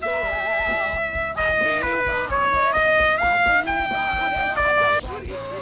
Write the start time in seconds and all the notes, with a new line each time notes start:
0.01 E5
1.36 D#5
1.82 B4
2.30 C#5
2.72 D#5
3.17 F5
3.65 G5
4.56 D5